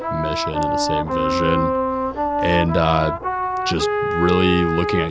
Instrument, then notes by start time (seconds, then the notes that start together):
trombone
0.00 E4
0.52 D4
1.08 C4
2.15 D4
2.67 E4
3.23 F#4
3.78 G#4